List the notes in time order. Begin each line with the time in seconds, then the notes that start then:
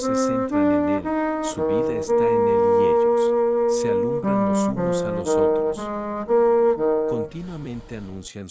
0.00 C4
0.49 D4
1.03 D#4
1.55 D#3
2.06 A#3
4.22 G3
4.75 F3
5.23 D#3
5.76 G#3
6.27 A#3
6.76 D#3